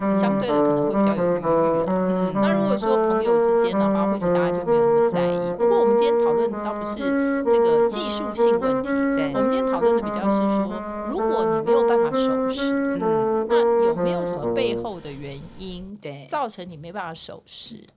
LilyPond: \new Staff \with { instrumentName = "bassoon" } { \time 4/4 \tempo 4 = 129 g4 d4 g8 f8 e4 | fis4 g4 a4 ais4 | g4 f4 ais4 f4 | ais2 gis4 cis'4 |
ais4 gis4 ais8 c'8 cis'4 | c'4 ais8 gis8 g4 gis4 | a4 ais4 c'4 cis'4 | a4 ais4 f4 ais,4 | }